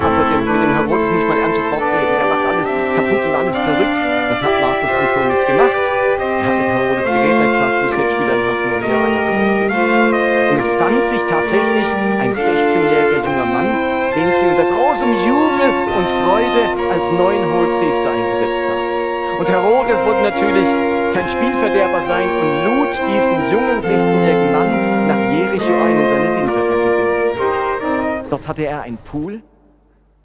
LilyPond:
<<
  \new Staff \with { instrumentName = "trumpet" } { \time 4/4 \tempo 4 = 68 a'8 b'8 c''4 d''4 e''4 | f''4 e''4 d''4 dis''4 | f''4 d''4 dis''4 f''8 dis''8 | d''2 f''4 g''4 |
a''2. ais''4~ | ais''2 f''2 | gis''4 g''2 f''4~ | f''4 dis''4 d''4 c''8 d''16 dis''16 | }
  \new Staff \with { instrumentName = "violin" } { \time 4/4 e'4 a'4. g'4. | d''4. c''4 b'8 c''4~ | c''4 ais'2 c''4 | ais'2 a'4 c''4~ |
c''4 cis''4 dis''4 cis''4~ | cis''2~ cis''8 c''8 ais'4 | c''4 cis''4 c''8 ais'8 a'4 | ais'4 c''4 ais'2 | }
  \new Staff \with { instrumentName = "saxophone" } { \time 4/4 c'8 d'8 e'4 d'4. c'8~ | c'8 b8 g'2. | f'2 g'4 f'4~ | f'4 g'4 f'4. e'8 |
f'1~ | f'2 ais'4 f'4~ | f'2 e'4 c'4~ | c'4 f'2 g'8 dis'8 | }
  \new Staff \with { instrumentName = "double bass" } { \time 4/4 a2 b4 c'4 | d'4 e'8 f'8 g'4 c'4 | a4 ais4 a8 g8 a4 | ais4 a8 g8 d'4 c'4 |
f'4 ais8 cis'8 c'4 ais4~ | ais2~ ais8 c'8 cis'4 | c'4 ais4 c'4 f4 | g4 a4 ais4 dis'8 c'8 | }
>>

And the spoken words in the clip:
Also dem, mit dem Herodes musst du mal ein ernstes Wort reden. Der macht alles kaputt und alles verrückt. Das hat Marcus Antonius gemacht. Er hat mit Herodes geredet und hat gesagt, du setzt wieder einen Hasmonäer ein als Hohepriester. Und es fand sich tatsächlich ein 16-jähriger junger Mann, den sie unter großem Jubel und Freude als neuen Hohepriester eingesetzt haben. Und Herodes wollte natürlich kein Spielverderber sein und lud diesen jungen 16-jährigen Mann nach Jericho ein in seine Winterresidenz. Dort hatte er einen Pool